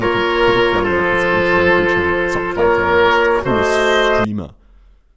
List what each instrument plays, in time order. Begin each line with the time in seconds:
0.00 bassoon A#3, clarinet F4, oboe A#4, flute C#5
0.83 oboe A4, flute C5
0.89 bassoon F3
2.56 bassoon A#3, oboe A#4, flute C#5
3.40 bassoon A3, clarinet F#4, oboe C5
3.47 flute D#5